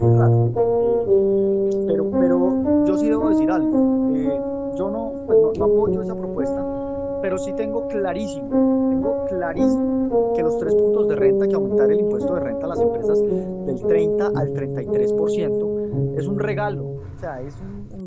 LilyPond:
\new Staff \with { instrumentName = "tuba" } { \time 4/4 \tempo 4 = 113 ais,4 ais4 g2 | c'4 d'4 dis'4 c'4 | cis'2 a8 gis8 fis4 | cis'1 |
c'4 cis'4 c'4 ais4 | gis4 g4 gis4 cis'4 | ais8 gis8 fis4 gis4 cis4 | gis2 cis2 | }